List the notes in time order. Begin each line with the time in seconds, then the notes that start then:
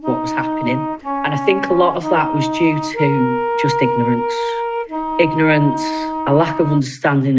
0.00 D#4
1.00 C#4
1.99 D#4
2.93 A#4
4.87 D#4